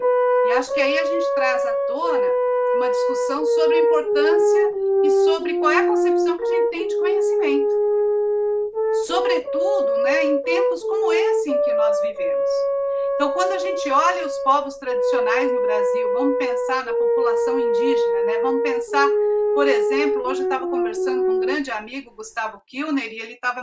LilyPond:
\new Staff \with { instrumentName = "horn" } { \time 4/4 \tempo 4 = 89 b'4 cis''2 b'4~ | b'4 ais'4 gis'4 g'4 | f'4. ais'8 gis'2~ | gis'4 a'8 b'8 cis''4. b'8 |
a'4 d''4 cis''2~ | cis''2 b'2~ | b'4 ais'2. | gis'2 fis'8 f'8 fis'4 | }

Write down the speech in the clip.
E acho que aí a gente traz à tona uma discussão sobre a importância e sobre qual é a concepção que a gente tem de conhecimento sobretudo né, em tempos como esse em que nós vivemos. Então, quando a gente olha os povos tradicionais no Brasil, vamos pensar na população indígena, né? vamos pensar, por exemplo, hoje eu estava conversando com um grande amigo, Gustavo Kilner, e ele estava